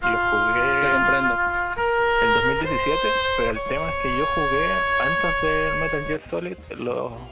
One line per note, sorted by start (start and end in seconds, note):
0.01 1.76 F4
1.76 2.64 A#4
2.64 3.53 C5
3.54 6.17 C#5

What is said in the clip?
Lo jugué. Te comprendo el 2017, pero el tema es que yo jugué antes del Metal Gear Solid los